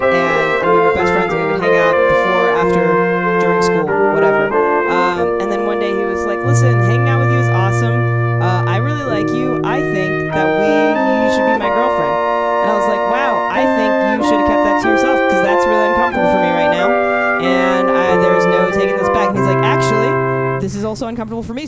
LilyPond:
<<
  \new Staff \with { instrumentName = "trumpet" } { \time 4/4 \tempo 4 = 93 e''4 f''4. dis''8 d''4 | c''2 ais'4 c''4 | d''1~ | d''2. dis''4 |
g''4 a''4 ais''2~ | ais''4 a''4 ais''4 g''4 | a''4 g''4 f''4 e''8 d''8~ | d''2 c''2 | }
  \new Staff \with { instrumentName = "horn" } { \time 4/4 c''2 ais'8 c''4 ais'8~ | ais'4 a'4 g'4 f'4~ | f'1~ | f'2 fis'2 |
ais'4 c''4 d''2~ | d''4 dis''4 d''4 c''4~ | c''4 d''2 c''4~ | c''4 b'4 g'2 | }
  \new Staff \with { instrumentName = "trombone" } { \time 4/4 g'4 f'8 a'8 g'8 f'4.~ | f'2 d'8 dis'8 d'8 c'8 | ais1~ | ais1 |
dis'2 f'2~ | f'4 c''4 f'4 g'4 | f'4 d'4 g'2 | a'4 g'8 f'8 e'2 | }
  \new Staff \with { instrumentName = "tuba" } { \time 4/4 c'8 ais8 a8 f8 g8 a8 ais4 | f2 g4 a4 | ais2 ais,2~ | ais,2 dis2 |
dis'8 d'8 c'4 ais2~ | ais4 c'4 d'4 e'4 | f'4 b2 c'4 | f4 g4 c2 | }
>>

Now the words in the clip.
and and we were best friends, and we would hang out before, after, during school, whatever. Um, and then one day he was like, "Listen, hanging out with you is awesome. Uh, I really like you. I think that we you should be my girlfriend." And I was like, "Wow, I think you should have kept that to yourself because that's really uncomfortable for me right now, and I, there's no taking this back." And he's like, "Actually." This is also uncomfortable for me,